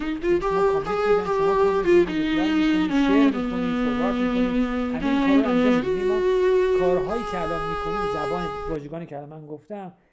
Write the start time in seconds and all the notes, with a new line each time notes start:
0.00 D#4
0.22 F4
0.41 G4
0.85 G#4
1.25 G4
1.84 F4
2.08 D#4
2.89 C#4
3.33 B3
5.01 C#4
5.44 B3
5.83 F#4
7.09 G#4